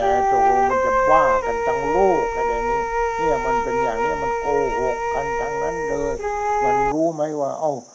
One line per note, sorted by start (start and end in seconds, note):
0.00 0.69 G4
0.69 1.41 C5
1.41 6.17 A#4
6.19 6.92 G#4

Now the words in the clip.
ตกลงมันจะบ้ากันทั้งโลกอะไรนี้เนี่ยมันเป็นอย่างนี้มันโกหกกันทั้งนั้นเลยมันรู้ไหมว่า เอ้า